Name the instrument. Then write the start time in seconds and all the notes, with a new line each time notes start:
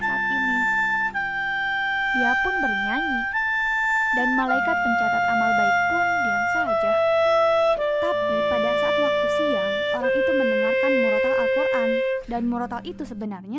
clarinet
0.00 A5
1.13 G5
3.32 A5
4.47 F5
6.66 E5
7.77 D5
10.00 C5